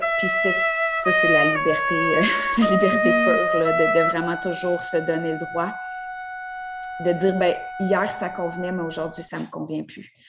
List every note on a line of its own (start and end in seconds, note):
0.01 1.04 E5
1.05 1.55 D#5
1.55 2.58 C#5
2.61 3.63 D#5
3.63 4.15 E5
4.15 9.29 F#5